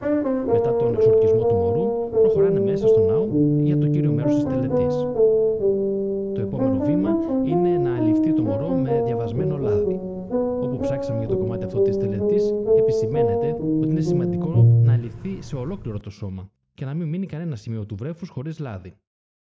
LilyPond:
\new Staff \with { instrumentName = "tuba" } { \time 4/4 \tempo 4 = 128 d'8 c'8 ais4 a4 ais4~ | ais8 a8 g4 a4 d4~ | d4 d'8 c'8 b4 a4 | g2 c'8 d'8 e'8 c'8 |
f'4 dis'4 cis'8 c'8 ais4 | fis8 gis8 fis4 b4 cis'4 | fis4 g4 gis4 a4 | ais4 dis4 f4 ais,4 | }